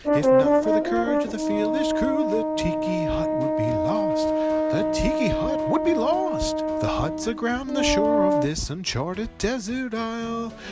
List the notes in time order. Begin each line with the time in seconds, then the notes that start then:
0.05 D4
0.21 C4
0.43 D4
0.62 D#4
0.85 F4
1.06 D4
1.28 D#4
7.67 D4